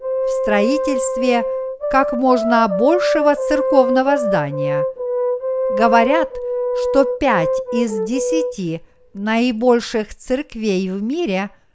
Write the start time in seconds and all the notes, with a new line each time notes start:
0.00 C5
1.80 D5
2.25 E5
2.69 D5
3.36 C5
4.04 D5
4.50 C5
4.96 B4
5.39 C5
6.30 B4
7.22 C5
7.65 B4
7.88 A4
8.12 B4